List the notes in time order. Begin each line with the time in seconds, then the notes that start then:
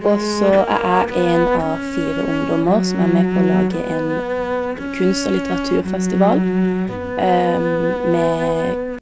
0.00 G#3
0.56 A#3
1.09 B3
1.60 C#4
2.67 F#3
3.71 B3
4.78 C#4
5.83 F#3
6.88 B3